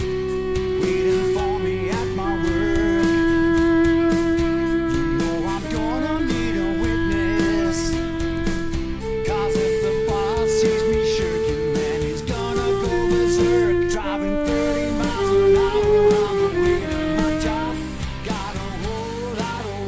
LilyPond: \new Staff \with { instrumentName = "viola" } { \time 4/4 \tempo 4 = 107 fis'1 | e'1~ | e'2 dis'4 e'4~ | e'1 |
a'1~ | a'2 g'4 f'4~ | f'4 d'2 g'4 | gis'4 g'8 f'8 dis'2 | }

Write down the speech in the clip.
waiting for me at my work. You know I'm gonna need a witness. Cause if the boss sees me shirking, then he's gonna go berserk. Driving 30 miles an hour on the way to my job. Got a